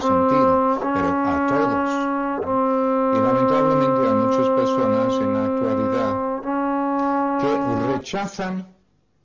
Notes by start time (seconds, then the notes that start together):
0.00 C4
0.82 C#4
2.42 C4
6.42 C#4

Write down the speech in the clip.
sentido, pero a todos. Y lamentablemente hay muchas personas en la actualidad que rechazan